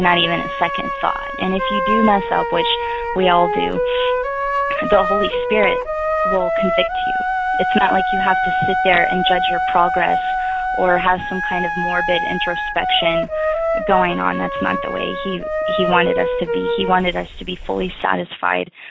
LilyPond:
\new Staff \with { instrumentName = "flute" } { \time 4/4 \tempo 4 = 113 cis''2. c''4 | ais'2 gis'4 b'4 | cis''4 dis''4 b'4 dis''4 | e''4 fis''2.~ |
fis''1~ | fis''4 gis''2. | fis''8 e''8 dis''8 e''8 dis''8 cis''4.~ | cis''4 dis''4 b'4 ais'4 | }